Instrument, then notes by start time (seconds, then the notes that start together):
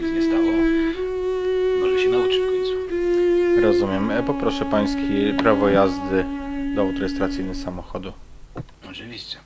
viola
0.00 E4
0.94 F#4
2.89 F4
3.88 C#4